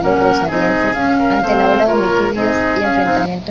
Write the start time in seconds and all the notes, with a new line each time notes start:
0.00 A#3 C#4 A#4 F#5
0.47 C4 D#4 G#4 D#5
0.93 C#4 F5
1.19 A#4
1.42 A3 C4 C5
1.85 A#3 F4 A#4 C#5
2.34 C4 D#4 G#4 D#5
2.80 C#4 F5
3.04 C4 D#4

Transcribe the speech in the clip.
los rosarienses ante la ola de homicidios y enfrentamientos